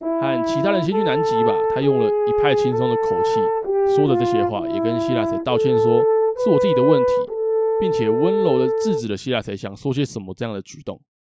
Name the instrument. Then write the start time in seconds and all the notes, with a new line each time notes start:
horn
0.01 E4
0.90 A4
1.81 G#4
2.72 A4
3.64 G4
4.06 F4
4.54 E4
5.47 A4
6.36 B4
7.27 A4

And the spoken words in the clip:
和其他人先去南极吧。”他用了一派轻松的口气说的这些话，也跟希拉塞道歉说：“是我自己的问题，并且温柔的制止了希拉塞想说些什么这样的举动。